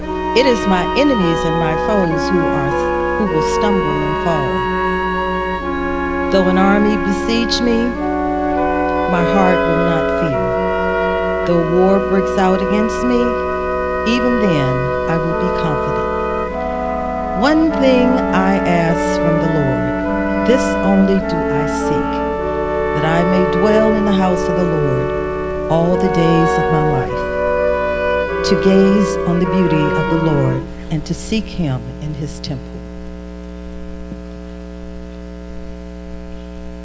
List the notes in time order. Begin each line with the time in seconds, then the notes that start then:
0.00 D#4 F#4 D#5 A#5
1.19 B3 G#5
2.07 C#4 F4 C#5
2.68 B3
3.22 A#3 F#4 A#5
3.84 G#3
4.44 F#3
5.59 C#4 F4 G#5
7.92 D4 F#4 F#5
8.55 B4
9.12 C#4 G#4 E5
10.31 F#3 F#4 A#4
11.49 B3 B4 D#5
15.29 A3
16.48 G#3 B3 E5
17.65 G3 C#4 A4
18.84 F#3 D4 D5
19.42 E5
20.03 G3 B4
21.18 A3 C#4 A4
21.79 D5
22.35 D3 F#4
25.88 A#3 C#5 F#5
27.06 B3 B4 D5
28.26 E3 G4 C#5
29.41 F#3 F#4 A#4
30.06 E4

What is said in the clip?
it is my enemies and my foes who are who will stumble and fall. Though an army besiege me, my heart will not fear. Though war breaks out against me, even then I will be confident. One thing I ask from the Lord, this only do I seek, that I may dwell in the house of the Lord all the days of my life, to gaze on the beauty of the Lord and to seek him in his temple.